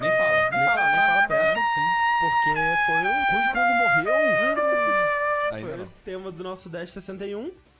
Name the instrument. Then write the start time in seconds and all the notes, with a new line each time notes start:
trumpet
0.00 D#5
0.51 F5
0.77 G5
1.29 D#5
1.55 A#5
2.55 G#5
3.03 G5
3.54 F5
4.05 D#5
4.55 D5